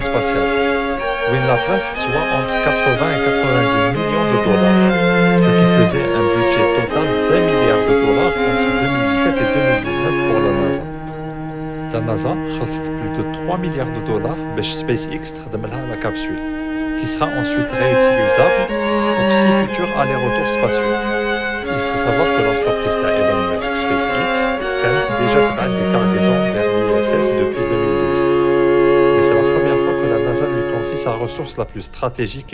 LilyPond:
<<
  \new Staff \with { instrumentName = "violin" } { \time 4/4 \tempo 4 = 61 f''4 g''4 gis''8 g''8 f''4 | dis''4 f''8 dis''8 cis''4 dis''4 | f''4. g''8 gis''8 g''4.~ | g''1~ |
g''2 gis''4 ais''4 | gis''4 fis''4 f''4 dis''4 | f''4 fis''8 f''8 dis''2 | cis''1 | }
  \new Staff \with { instrumentName = "violin" } { \time 4/4 cis''2 dis''4. cis''8 | c''2 ais'4 gis'4~ | gis'4 cis''8 c''8 cis''4 ais'4~ | ais'1~ |
ais'2 c''4 cis''4 | c''2 cis''4 dis''4 | cis''2. c''4 | gis'1 | }
  \new Staff \with { instrumentName = "viola" } { \time 4/4 gis'4 ais'4 gis'2~ | gis'4 a'4 f'4 dis'4 | cis'8 c'8 cis'8 dis'8 f'4 dis'4~ | dis'1~ |
dis'1~ | dis'4 gis'2.~ | gis'4 fis'8 gis'8 ais'4 gis'8 fis'8 | f'1 | }
  \new Staff \with { instrumentName = "cello" } { \time 4/4 cis'4 ais4 c'4 cis'4 | gis8 fis8 f4 ais4 c'4 | cis'2 cis4 dis4~ | dis1 |
dis'4. d'8 c'8 ais8 gis8 g8 | gis2 cis'4 c'4 | cis'8 c'8 ais8 gis8 fis4 gis4 | cis1 | }
>>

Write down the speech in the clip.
spatiale. Win la place soit entre 80 et 90 millions de dollars ce qui faisait un budget total d'un milliard de dollars entre 2017 et 2019 pour la NASA. La NASA a plus de 3 milliards de dollars pour SpaceX la capsule, qui sera ensuite réutilisable pour six futurs allers-retours spatiaux. Il faut savoir que l'entreprise Elon Musk SpaceX a déjà des cargaisons vers l'ISS depuis 2012. Mais c'est la première fois que la NASA lui confie sa ressource la plus stratégique